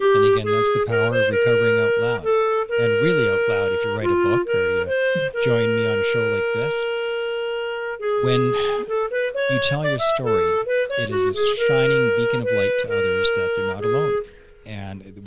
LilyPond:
\new Staff \with { instrumentName = "clarinet" } { \time 4/4 \tempo 4 = 135 g'4 gis'4 ais'8 c''8 ais'4~ | ais'4 a'4 ais'2~ | ais'4 f'4 ais'4 c''4 | ais'1~ |
ais'2 gis'2 | a'8 b'8 cis''4 d''8 e''8 a'4 | b'8 cis''8 fis'8 gis'8 ais'2 | b'4 ais'2 gis'4 | }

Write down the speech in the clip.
And again, that's the power of recovering out loud and really out loud if you write a book or you join me on a show like this. When you tell your story, it is a shining beacon of light to others that they're not alone. And